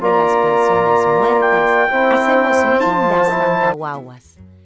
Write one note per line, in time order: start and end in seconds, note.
0.00 1.88 A#3
0.00 1.88 F4
0.00 1.89 D5
0.00 1.41 A#5
1.41 2.80 G5
1.88 2.85 C4
1.88 2.80 E4
1.88 3.74 C5
2.80 3.74 F3
2.80 3.27 F4
2.80 3.73 A5
3.28 3.74 E4